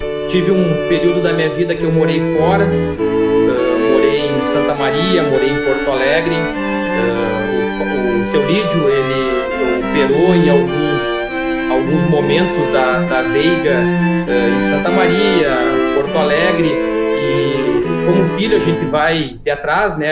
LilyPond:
<<
  \new Staff \with { instrumentName = "violin" } { \time 4/4 \tempo 4 = 101 d''2. b'4~ | b'4 a'4 cis''4 d''4 | e''4 fis''4 g''8 fis''8 a''4 | g''2 d''4 e''4 |
f''8 e''8 a''4 g''2 | a''2 g''4 a''4 | g''4 f''4 e''4 d''4 | c''2 b'4 a'4 | }
  \new Staff \with { instrumentName = "violin" } { \time 4/4 a'1 | gis'4 e'4 a'4. gis'8 | a'2 b'4 c''4 | b'8 a'8 b'2 c''4~ |
c''8 ais'8 a'4 d''4 c''4~ | c''1 | b'4 a'4 g'4 a'8 b'8~ | b'8 a'4 gis'16 fis'16 gis'4 e'4 | }
  \new Staff \with { instrumentName = "viola" } { \time 4/4 fis'2. e'4~ | e'8 d'8 cis'4 e'4 d'4 | cis'4 d'2.~ | d'2 g'2 |
c'4 f'2 e'4 | f'2 e'4 f'8 e'8 | d'4 c'8 d'8 e'4 a8 e'8~ | e'4 f'8 d'8 b8 c'16 d'16 c'4 | }
  \new Staff \with { instrumentName = "cello" } { \time 4/4 d2. e4 | e,4 a,4 a4 b4 | a4 d'8 cis'8 b8 a8 g8 fis8 | g2. c'8 ais8 |
a8 g8 f4 ais4 c'4 | f8 g8 a8. f16 c'4 f4 | g4 a8 b8 c'4 fis8 gis8 | a4 d4 e4 a,4 | }
>>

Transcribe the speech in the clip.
tive um período da minha vida que eu morei fora. Uh, morei em Santa Maria, morei em Porto Alegre. Uh, o, o seu Lídio ele operou em alguns alguns momentos da, da Veiga uh, em Santa Maria, Porto Alegre, e como filho a gente vai de atrás, né?